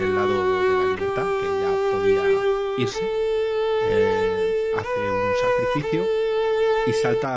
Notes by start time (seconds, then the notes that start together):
0.00 F#4
0.98 G4
2.93 A4
4.83 B4
5.82 A4